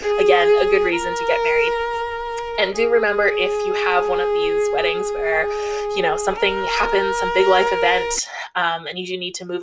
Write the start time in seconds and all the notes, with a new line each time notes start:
0.02 G#4
0.91 A#4
2.72 G#4
6.36 A#4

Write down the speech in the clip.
Again, a good reason to get married. And do remember if you have one of these weddings where, you know, something happens, some big life event, um, and you do need to move